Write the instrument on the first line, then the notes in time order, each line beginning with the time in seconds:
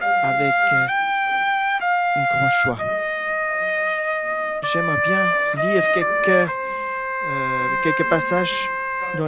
trumpet
0.00 F5
0.87 G5
1.80 F5
2.78 D#5
4.62 D5
5.56 D#5
6.00 D5
6.47 C5